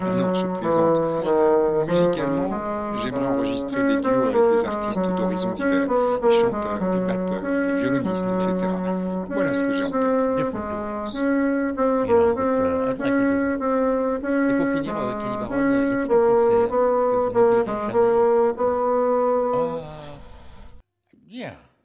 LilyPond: \new Staff \with { instrumentName = "bassoon" } { \time 4/4 \tempo 4 = 97 fis4 e4 dis4 f8 cis8 | gis4 cis4 cis'8 c'8 ais8 gis8 | fis4 cis'8 b8 ais8 gis8 fis4 | cis'4 fis2 cis'4 |
c'4 gis4 cis'4 c'8 ais8 | c'4 cis'4 c'4 cis'4 | gis4 cis'4 ais4 b4 | ais8 gis8 ais4 b2 | }